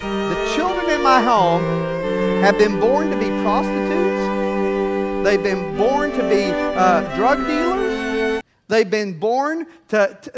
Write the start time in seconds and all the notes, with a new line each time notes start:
0.00 G3 G4 A#4 D#5
0.33 A3
0.65 A#3 F4 D5
1.35 E3 G4 C5
2.01 F#3 D4 A4
2.68 G3 G4 B4
5.72 B3 D5
6.06 A3 C4
6.39 B3 D4
6.72 G3 B3
7.05 C4 E5
7.11 C4
7.41 B3
7.73 A3 A4 F#5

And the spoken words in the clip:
The children in my home have been born to be prostitutes, they've been born to be uh, drug dealers, They've been born to,